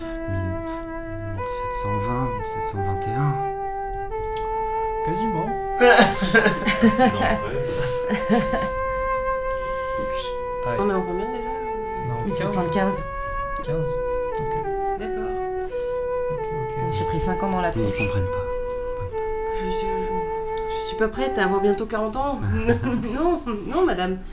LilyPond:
\new Staff \with { instrumentName = "flute" } { \time 4/4 \tempo 4 = 88 e'2 b'4. a'8 | g'2 a'2 | g'4 c''2 b'4 | c''2. b'4 |
a'2 b'4 cis''4 | b'4 a'8 g'8 fis'4 b'4 | a'2 b'2 | a'2. g'4 | }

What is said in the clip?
1000 1720, 1721. Quasiment. 6 ans près. Aïe. On est en combien déjà? Non, Mais c'est 15. 115. 15 Ok, D'accord. ok, ok. J'ai pris 5 ans dans la Ils ne tronche. comprennent pas. Je, je, je suis pas prête à avoir bientôt 40 ans. non, non, madame.